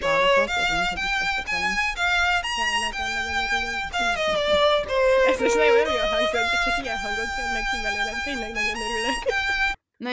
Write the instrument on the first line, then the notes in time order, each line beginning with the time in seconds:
violin
0.01 C#5
0.47 F5
0.96 G5
1.46 G#5
1.96 F5
2.43 A#5
2.92 G5
3.92 F5
4.16 D#5
4.35 D5
4.88 C5
5.38 A#4
5.85 D#5
6.33 F5
6.84 G5
8.55 G#5
8.74 A#5
9.29 G5